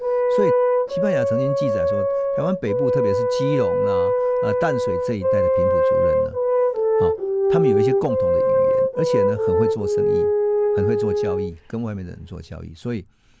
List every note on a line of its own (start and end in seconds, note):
0.00 0.87 B4
0.88 2.62 C#5
2.66 5.21 B4
5.21 6.29 C5
6.32 6.74 B4
6.74 7.17 A4
7.18 8.05 G4
8.06 8.92 C5
8.93 9.36 B4
9.36 9.78 A4
9.78 11.52 G#4